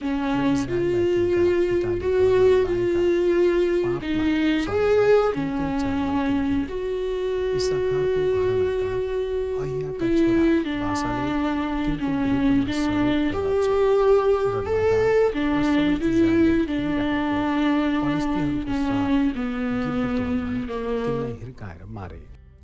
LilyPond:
\new Staff \with { instrumentName = "viola" } { \time 4/4 \tempo 4 = 90 cis'4 f'2 fis'4 | f'2 dis'4 gis'4 | cis'2 fis'2~ | fis'2. e'4 |
d'2 cis'4 d'4 | g'2 a'4 d'4 | e'4 d'2. | cis'4 b2 ais4 | }